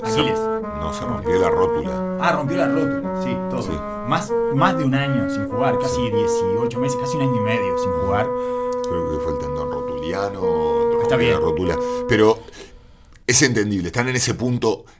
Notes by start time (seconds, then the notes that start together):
0.00 A3
0.61 G#3
1.23 A#3
1.82 F#3
2.44 C#4
3.02 F#3
3.66 G#3
4.27 A#3
4.55 C4
4.90 C#4
5.49 B3
6.10 A#3
6.72 B3
10.39 A#3
11.60 B3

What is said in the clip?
rompió- se- Aquiles. No, se rompió? rompió la rótula. Ah, rompió la rótula, sí, todo. Sí. Más, más de un año sin jugar, casi 18 meses, casi un año y medio sin jugar. Creo que fue el tendón rotuliano, Está bien. la rótula. Pero es entendible, están en ese punto